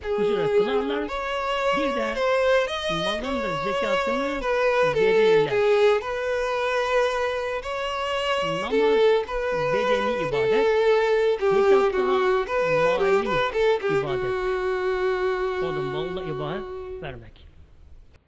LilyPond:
\new Staff \with { instrumentName = "violin" } { \time 4/4 \tempo 4 = 112 gis'2 cis''2 | c''4 dis''4 cis''2~ | cis''16 b'4 a'4 gis'4 b'8.~ | b'2~ b'16 cis''4.~ cis''16~ |
cis''16 a'4 b'2 a'8.~ | a'4~ a'16 g'4 fis'4 b'8.~ | b'16 g'8 b'8 a'8 g'8 fis'4.~ fis'16~ | fis'1 | }